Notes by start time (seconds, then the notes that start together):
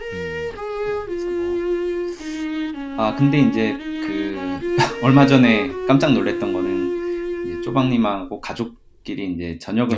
0.00 A#4
0.56 G#4
1.07 F4
2.19 D#4
2.73 C#4
3.78 D#4
4.33 C#4
4.60 F4
4.89 A#4
5.42 G#4
5.70 F#4
5.96 F4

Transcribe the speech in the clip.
음. 어, 그래서 뭐, 아, 근데 이제 그, 얼마 전에 깜짝 놀랐던 거는 이제 쪼박님하고 가족끼리 이제 저녁을 네네.